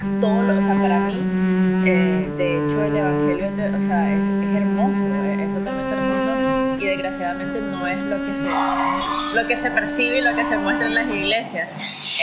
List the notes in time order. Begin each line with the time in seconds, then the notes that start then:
0.01 G3
1.11 F#3
2.25 D3
3.40 G3
5.66 C4
6.79 C#4
9.07 D4